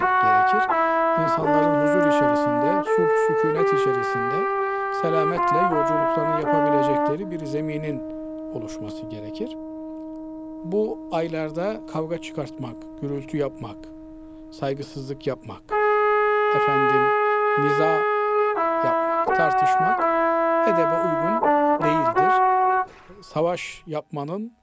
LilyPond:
\new Staff \with { instrumentName = "trombone" } { \time 4/4 \tempo 4 = 84 fis'4 e'4 d'2 | a'4 g'2~ g'8 f'8 | e'4 d'4 dis'2~ | dis'1~ |
dis'1~ | dis'2 gis'2~ | gis'2 e'4 fis'4 | e'2 d'8 e'8 fis'4 | }